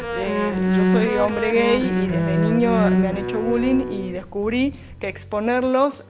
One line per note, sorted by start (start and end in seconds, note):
0.00 0.26 A#3
0.26 0.52 G#3
0.52 1.04 F#3
1.04 1.28 B3
1.28 1.54 A#3
1.54 1.80 G#3
1.83 2.09 F#3
2.09 2.61 E3
2.61 3.11 F#3
3.11 4.15 B2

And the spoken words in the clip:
eh, yo soy hombre gay y desde niño me han hecho bullying y descubrí que exponerlos,